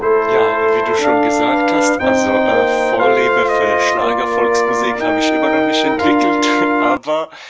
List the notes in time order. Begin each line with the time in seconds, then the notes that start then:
0.00 A3 E4 A4 C5
0.98 D4 F5
1.50 B4
1.98 C4 D#4 C5 G5
2.50 A#3
2.98 A3 F4 F5
3.48 D#5
4.00 A#3 A#4 D5
4.97 D#4 G5
5.98 D4 F4 F5